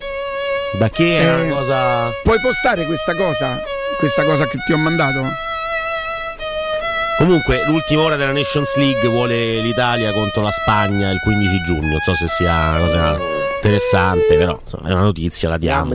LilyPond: \new Staff \with { instrumentName = "violin" } { \time 4/4 \tempo 4 = 132 cis''2 dis''4 cis''4~ | cis''4 fis''4 dis''2 | cis''2 fis''4. e''8~ | e''2 dis''4 e''4 |
fis''8 e''8 dis''4 cis''2~ | cis''4 dis''2 e''4 | fis''2 gis''4 e''4 | d''4 cis''4 b'4 a'4 | }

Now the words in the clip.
Da che è Eh, una cosa. puoi postare questa cosa? Questa cosa che ti ho mandato? Comunque, l'ultima ora della Nations League vuole l'Italia contro la Spagna il 15 giugno. Non so se sia una cosa interessante, però insomma, è una notizia, la diamo.